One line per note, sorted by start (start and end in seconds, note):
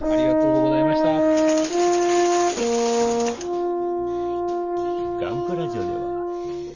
0.01 1.69 D#4
1.69 2.54 F4
2.57 3.36 A#3
3.36 6.74 F4